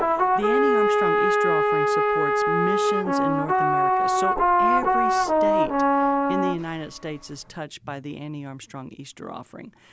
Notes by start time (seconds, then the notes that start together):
0.00 E4
0.19 F#4
0.42 G#4
3.05 C#4
3.48 F#4
4.38 F4
4.84 F#4
5.27 D#4
5.69 C#4